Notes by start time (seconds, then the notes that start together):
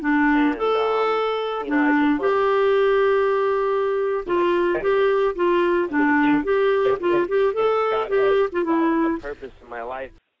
0.00 D4
0.56 A4
1.66 D4
2.20 G4
4.25 F4
4.80 G4
5.35 F4
5.89 D4
6.44 G4
6.99 F4
7.28 G4
7.53 A4
8.08 G4
8.52 F4
8.64 E4